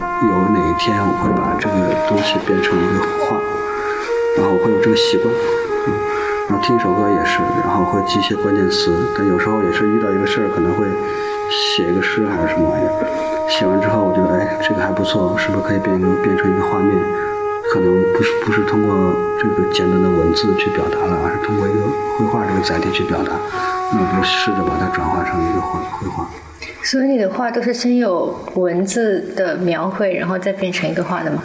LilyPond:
\new Staff \with { instrumentName = "trombone" } { \time 4/4 \tempo 4 = 74 f'2 dis'4 gis'4~ | gis'4 ais'2 gis'4 | f'2~ f'16 gis'4.~ gis'16~ | gis'2.~ gis'16 dis'8.~ |
dis'2.~ dis'8. gis'16~ | gis'4.~ gis'16 ais'4 gis'4~ gis'16~ | gis'1~ | gis'4 fis'2. | }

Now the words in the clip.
有哪一天我会把这个东西变成一个画，然后会有这个习惯，嗯。然后听一首歌也是，然后会记一些关键词，但有时候也是遇到一个事儿，可能会写一个诗还是什么玩意儿。写完之后，我觉得哎，这个还不错，是不是可以变一个变成一个画面？可能不是不是通过这个简短的文字去表达了，而是通过一个绘画这个载体去表达。那我就试着把它转化成一个绘绘画。所以你的画都是先有文字的描绘，然后再变成一个画的吗？